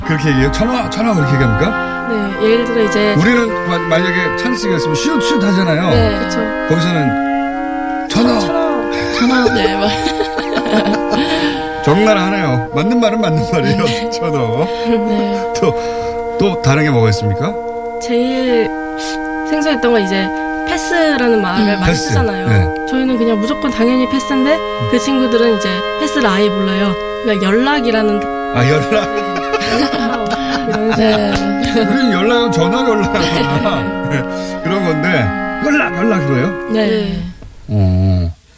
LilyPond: <<
  \new Staff \with { instrumentName = "flute" } { \time 4/4 \tempo 4 = 52 gis'2 c''2 | cis''4 dis''4 f''8 fis''8 gis''4 | g''4 gis''4 g''4 f''4~ | f''1 |
g''1 | dis''1 | f''1~ | f''4 dis''2 cis''4 | }
  \new Staff \with { instrumentName = "oboe" } { \time 4/4 dis'4 f'4 g'4 a'4 | ais'4 gis'2 ais'4~ | ais'1~ | ais'1~ |
ais'1 | c''1 | cis''2. gis'4 | ais'2 gis'2 | }
  \new Staff \with { instrumentName = "clarinet" } { \time 4/4 c'2. f'4~ | f'4 dis'4 cis'8 dis'8 f'4 | dis'4 f'4 dis'4 d'4~ | d'1 |
dis'1~ | dis'4 gis'2.~ | gis'2. cis'4~ | cis'2 c'4 f'4 | }
  \new Staff \with { instrumentName = "bassoon" } { \time 4/4 gis4 f4 e4 f4 | ais4 c'4 cis'4 d'4 | dis'4 d'4 dis'4 ais4~ | ais1 |
dis'2. dis4 | gis1 | cis'2 cis4 cis'8 c'8 | ais8 gis8 fis4 gis4 cis4 | }
>>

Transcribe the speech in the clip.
그렇게 얘기해요. 천화, 천화 그렇게 얘기합니까? 네, 예를 들어 이제 우리는 마- 만약에 찬스가 있으면 슛, 슛 하잖아요. 네. 그쵸. 거기서는 천하. 천하 천하, 네, 막. 적나라하네요. 맞는 말은 맞는 말이에요. 천하. 네. 또, 또 다른 게 뭐가 있습니까? 제일 생소했던 건 이제 패스라는 말을 많이 패스. 쓰잖아요. 네. 저희는 그냥 무조건 당연히 패스인데 그 친구들은 이제 패스를 아예 몰라요. 그러니까 연락이라는 아, 연락. 연락하오 이런 식으로 네. 우리는 연락은 전화로 연락하거나 예, 그런 건데 연락 연락 그래요? 네. 네. 어